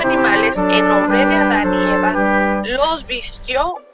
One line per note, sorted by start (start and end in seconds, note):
0.00 0.53 C3
0.00 0.54 E4
0.00 0.55 G4
0.00 0.54 C5
0.54 1.07 F#3
0.54 2.66 D4
0.54 1.08 A4
0.54 1.07 D5
1.07 1.60 G3
1.07 1.61 G4
1.07 1.60 B4
1.62 2.16 F#3
1.62 2.13 A4
1.62 2.12 C5
2.12 2.69 G3
2.12 2.66 G4
2.12 2.65 B4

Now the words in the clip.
animales en nombre de Adán y Eva, los vistió